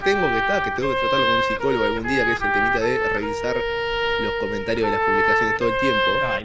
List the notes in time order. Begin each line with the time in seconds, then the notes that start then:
0.00 G4
0.81 C5
1.59 A#4
2.03 G#4
2.40 G4
2.80 A4
3.21 A#4
4.82 A4
5.60 C5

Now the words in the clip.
tengo, que está, que tengo que tratarlo con un psicólogo algún día, que es el temita de revisar los comentarios de las publicaciones todo el tiempo, Ay,